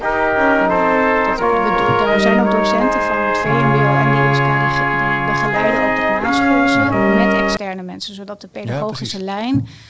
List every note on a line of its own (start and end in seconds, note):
0.00 0.35 D#4
0.00 1.39 D#4
0.00 0.68 G4
0.00 0.69 A#4
0.35 0.70 C#4
0.68 1.39 C4
0.68 1.36 A4
0.68 1.38 C5
1.36 1.74 A#3
1.36 2.08 F4
1.36 2.74 A#4
1.36 2.05 C#5
1.76 2.10 G#3
2.05 2.77 G3
2.05 3.46 D#4
2.05 2.40 D#5
2.45 2.79 C#5
2.77 3.45 G#3
2.77 6.92 G#4
2.77 3.45 C5
3.45 5.52 C#3
3.45 5.53 F4
3.45 5.51 C#5
5.52 6.21 C4
5.52 6.22 D#4
5.52 6.22 D#5
6.23 6.90 C#4
6.23 7.57 C#4
6.23 6.91 F5
6.90 7.57 G3
6.90 7.57 A#4
6.90 7.57 D#5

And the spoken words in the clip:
En uh, dat, we, daar zijn ook docenten van het VMBO en de ISK die, die begeleiden ook dat naschoolse mm met externe mensen, zodat de pedagogische lijn